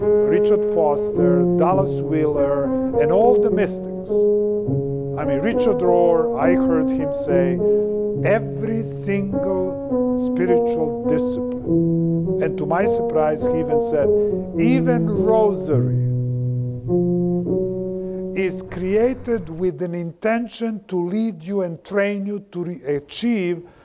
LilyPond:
\new Staff \with { instrumentName = "tuba" } { \time 4/4 \tempo 4 = 103 gis2 f4 cis4 | cis'8 c'8 ais8 gis8 fis4 gis4 | cis4 cis'8 b8 ais4 c'4 | cis'8 f8 gis4 cis2 |
cis'4 b4 ais4 b4 | e4 fis4 ais4 b8 ais8 | gis8 fis8 e4 fis4 b,4~ | b,4 f4 fis2 | }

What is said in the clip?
Richard Foster, Dallas Willard, and all the mystics. I mean, Richard Rohr, I heard him say, every single spiritual discipline. And to my surprise, he even said, even rosary is created with an intention to lead you and train you to re- achieve